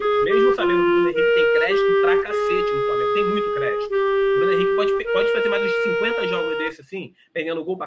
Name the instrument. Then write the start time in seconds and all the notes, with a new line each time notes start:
clarinet
0.00 G#4
0.28 G4
0.58 F4
1.12 A#4
1.68 G4
2.27 G#4
3.89 G4
5.04 A#4